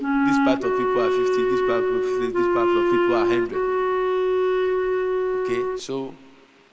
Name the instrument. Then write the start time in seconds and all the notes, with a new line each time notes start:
clarinet
0.00 C#4
0.59 F#4
2.32 F4
3.50 F#4